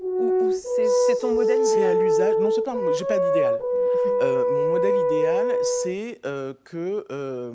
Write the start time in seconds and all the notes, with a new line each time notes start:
0.00 F#4
0.64 B4
1.19 A4
2.71 B4
2.99 C#5
3.59 B4